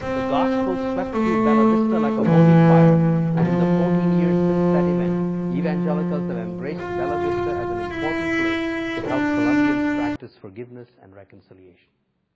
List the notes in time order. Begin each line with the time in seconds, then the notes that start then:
0.01 C4
1.13 A3
2.26 E3
3.40 F3
6.79 F4
7.90 E4
9.06 D4